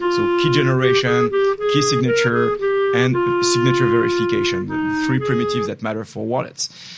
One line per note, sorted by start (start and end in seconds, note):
0.00 0.76 F4
0.78 1.03 G4
1.03 1.29 G#4
1.30 1.55 G4
1.57 2.04 G#4
2.04 2.30 A#4
2.31 2.57 G#4
2.59 3.10 G4
3.10 4.66 F4
4.66 5.17 D#4
5.17 5.69 G#4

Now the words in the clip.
So key generation, key signature, and signature verification, the three primitives that matter for wallets.